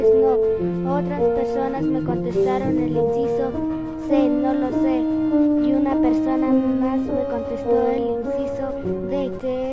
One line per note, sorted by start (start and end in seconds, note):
0.00 0.58 A3
0.58 1.17 F3
1.17 1.76 A#3
1.76 2.05 D#3
2.07 2.33 F3
2.33 2.63 G3
2.64 2.93 D#3
2.94 3.53 A#3
3.53 4.09 D#4
4.09 4.67 D4
4.71 5.29 D#4
5.29 5.88 D4
5.90 6.46 D#4
6.46 7.05 C4
7.08 7.64 C#4
7.64 8.23 A#3
8.24 8.82 C#4
8.83 9.40 F#3